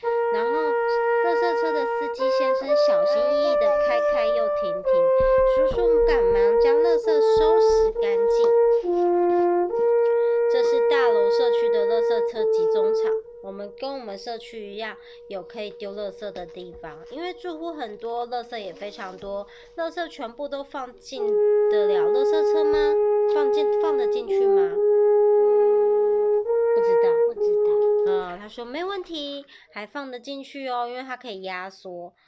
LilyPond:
\new Staff \with { instrumentName = "horn" } { \time 4/4 \tempo 4 = 68 ais'2~ ais'8 c''8 d''4~ | d''4. c''4 ais'4. | a'4 ais'4 f'4 ais'4~ | ais'2 a'4 ais'4~ |
ais'1~ | ais'1 | gis'2.~ gis'8 g'8 | gis'2 ais'4 gis'4 | }